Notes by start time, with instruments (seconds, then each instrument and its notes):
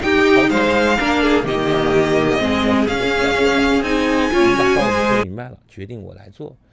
0.00 viola D#4, cello D#4, violin G4 G5
0.49 cello G#3, violin C5 F5
0.99 cello A#3, viola D4, violin A#4
1.22 violin G#4
1.42 cello D#3, viola A#3, violin G4 D#5
2.38 cello G#3, viola C4, violin G#4
2.87 cello C#4, viola C#4, violin F5
3.81 cello C4, viola D#4, violin G#5
4.31 cello C#4, viola F4, violin C#5
4.54 viola F#4
4.77 cello G#3, viola G#4, violin C5